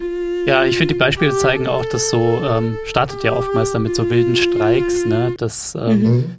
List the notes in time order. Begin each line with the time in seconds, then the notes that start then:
0.00 F4
1.16 G4
1.53 A4
3.08 G4
3.85 F4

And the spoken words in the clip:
Ja, ich finde, die Beispiele zeigen auch, dass so, ähm, startet ja oftmals damit so wilden Streiks, ne? Das ähm, mhm.